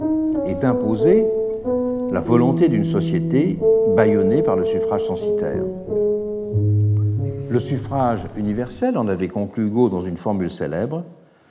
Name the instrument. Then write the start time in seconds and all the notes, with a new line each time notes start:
tuba
0.00 D#4
0.34 C#4
0.66 B3
0.97 A3
1.64 B3
2.24 E3
3.59 A3
5.20 G#3
5.53 F#3
5.88 G#3
6.52 G#2
7.17 C#3